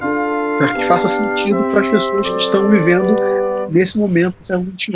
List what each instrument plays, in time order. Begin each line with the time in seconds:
0.00 tuba D4, trombone F4, horn A4, trumpet F5
0.72 tuba B3, trombone D4, horn G4
1.47 tuba C4, trombone C4, trumpet E5
2.22 tuba F#3, horn A4, trumpet D5
2.96 tuba G3, trombone B3, horn G4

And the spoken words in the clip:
Né? Para que faça sentido para as pessoas que estão vivendo nesse momento do século XXI.